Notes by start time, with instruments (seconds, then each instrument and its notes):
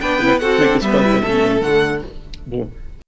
0.00 cello B3, viola D4, violin B4 G5
0.20 viola E4
0.38 cello C4, viola F#4, violin A4 F#5
0.62 viola D4
0.81 cello G3, viola B3, violin B4 E5
1.04 viola E4
1.21 cello A3, viola C#4, violin A4
1.61 cello D3, viola A3, violin F#5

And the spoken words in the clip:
como é, como é que esse padre vai dormir à noite? Bom,